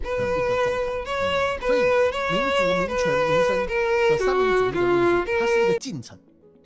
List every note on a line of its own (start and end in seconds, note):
0.04 1.05 B4
1.05 1.58 C#5
1.61 2.11 B4
2.11 2.88 C#5
2.88 3.67 B4
3.68 4.19 A#4
4.19 4.72 F#4
4.73 5.26 F4
5.26 5.78 A#4